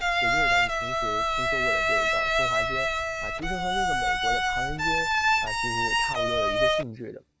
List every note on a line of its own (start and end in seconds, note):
0.00 0.68 F5
0.68 3.41 E5
3.42 4.78 F#5
4.78 5.46 A5
5.46 6.14 A#5
6.14 6.82 D#5